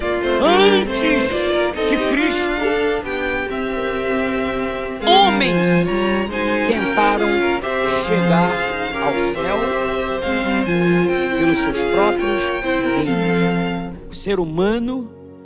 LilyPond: <<
  \new Staff \with { instrumentName = "violin" } { \time 4/4 \tempo 4 = 138 d''8 c''8 ais'4 c''4 d''4 | dis''4 f''2 g''4 | e''2.~ e''8 f''8~ | f''8 gis''4 ais''4 gis''4 g''8~ |
g''8 f''4 e''4 f''4.~ | f''4. e''2 f''8~ | f''8 gis''4 g''4. f''4 | g''2 f''2 | }
  \new Staff \with { instrumentName = "violin" } { \time 4/4 f'4 g'4 c''4. ais'8 | a'8 g'8 f'4 a'4 g'4~ | g'2.~ g'8 gis'8 | ais'8 c''4 cis''4 c''4 ais'8~ |
ais'8 gis'8 ais'8 c''2~ c''8~ | c''8 ais'4 c''2~ c''8~ | c''2~ c''8 ais'8 gis'4 | cis''4 c''8 ais'8 a'2 | }
  \new Staff \with { instrumentName = "viola" } { \time 4/4 ais8 c'8 d'4 c'4 f'4 | dis'4 d'2. | c'1~ | c'8 f'2 dis'4 cis'8 |
dis'8 f'4 g'4 gis'4.~ | gis'8 g'8 f'8 g'2 c'8~ | c'8 f'4. e'4 f'4~ | f'4 e'4 c'2 | }
  \new Staff \with { instrumentName = "cello" } { \time 4/4 ais8 a8 g4 a4 ais4 | c'4 d'2 b4 | c'2.~ c'8 gis8 | g8 f4 g4 gis4 ais8 |
c'8 cis'4 c'4 f4 f'8 | dis'8 cis'4 c'2 gis8 | g8 f4 c'4 cis'4 c'8 | ais4 c'4 f2 | }
>>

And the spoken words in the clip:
antes de Cristo, homens tentaram chegar ao céu pelos seus próprios meios. O ser humano